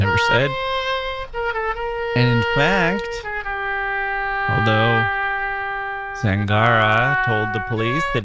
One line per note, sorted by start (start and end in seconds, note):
0.03 0.40 A#4
0.40 1.26 C5
1.33 1.53 A#4
1.53 1.75 A4
1.75 3.23 A#4
3.23 3.44 G#4
3.44 6.46 G4
6.48 7.76 F#4
7.76 8.20 C#5